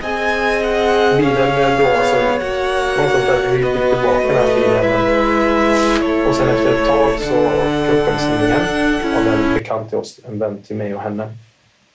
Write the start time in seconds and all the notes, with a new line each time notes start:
0.00 C4 G#4 D#5 G#5
0.63 F#5
1.20 C#4 C#5 F5
1.81 B3
2.39 A#3 F#4 F#5
3.61 B3 B4 D#5
4.22 A3
4.80 G#3 E4 E5
6.00 A3 A4 C#5
7.19 D3 D4 F#5
8.39 D4
9.02 C#4 E4